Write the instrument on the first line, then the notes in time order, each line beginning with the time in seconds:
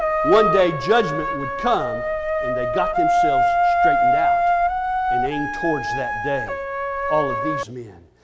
flute
0.00 D#5
0.58 C#5
1.77 D#5
2.93 F5
4.68 F#5
5.29 G#5
6.47 C#5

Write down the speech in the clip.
one day judgment would come and they got themselves straightened out and aimed towards that day. All of these men.